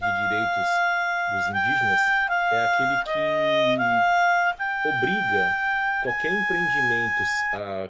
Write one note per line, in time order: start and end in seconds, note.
0.01 1.53 F5
1.53 2.29 G5
2.29 3.04 F5
3.05 3.77 D#5
3.77 4.53 F5
4.58 6.05 G5
6.05 7.57 G#5